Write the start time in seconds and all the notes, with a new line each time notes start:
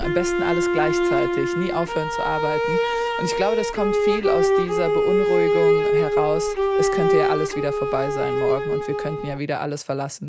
0.02 F4
1.86 A#4
3.75 G#4
4.22 G4
4.68 G#4
6.55 G4
7.50 G#4